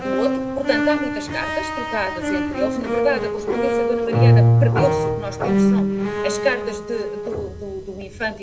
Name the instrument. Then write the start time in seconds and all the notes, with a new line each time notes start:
double bass
0.00 C4
0.64 D4
1.30 D#4
2.21 D4
2.52 C4
2.85 A#3
3.15 G#3
3.53 A#3
4.13 A#2
4.78 D#3
5.45 G3
6.04 G#3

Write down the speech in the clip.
do outro. Portanto, há muitas cartas trocadas entre eles. Na verdade, a correspondência da Dona Mariana perdeu-se. O que nós temos são as cartas de, do, do, do infante